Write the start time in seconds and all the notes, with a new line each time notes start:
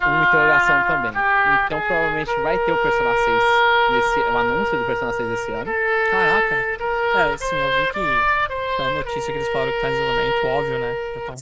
0.00 F4
1.14 G4
1.70 G#4
2.26 A#4
5.66 A4
6.79 A#4
7.40 C5
7.93 D5
8.49 C5
9.04 A#4